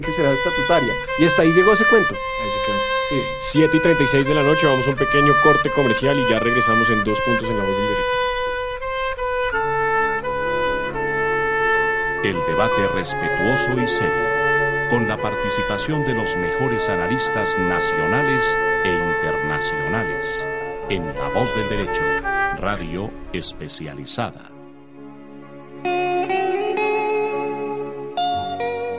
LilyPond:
\new Staff \with { instrumentName = "oboe" } { \time 4/4 \tempo 4 = 85 b'4. c''8 d''4 c''4~ | c''4 b'4 c''4 d''4 | c''8 b'8 d''4 c''8 b'4.~ | b'8 c''8 b'8 a'4 b'4 a'8~ |
a'4. b'4 gis'4 a'8~ | a'4. b'4 a'4.~ | a'1~ | a'2 b'4 a'8 g'8 | }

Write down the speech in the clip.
que ser estatutaria. Y hasta ahí llegó ese cuento. Ahí se quedó. Sí. 7 y 36 de la noche, vamos a un pequeño corte comercial y ya regresamos en dos puntos en la voz del derecho. El debate respetuoso y serio con la participación de los mejores analistas nacionales e internacionales en La Voz del Derecho, radio especializada.